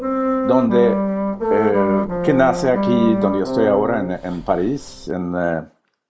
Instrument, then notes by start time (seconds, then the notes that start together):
bassoon
0.00 C4
0.68 G3
1.39 A3
1.72 G3
2.08 F3
2.73 G3
3.42 C3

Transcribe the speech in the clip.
donde, eh, que nace aquí donde yo estoy ahora, en, París, en,